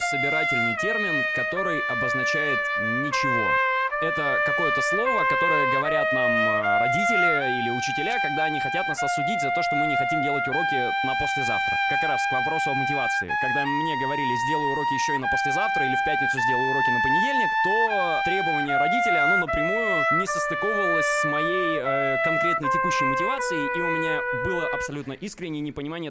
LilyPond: \new Staff \with { instrumentName = "trumpet" } { \time 4/4 \tempo 4 = 77 f''4 dis''4 d''2 | c''4 d''4. c''4 dis''8~ | dis''8 f''4 g''2 f''8~ | f''4. g''2~ g''8~ |
g''4 gis''8 ais''2 g''8~ | g''4 a''2 g''4 | f''4 e''4 d''2 | e''4 c''4 b'2 | }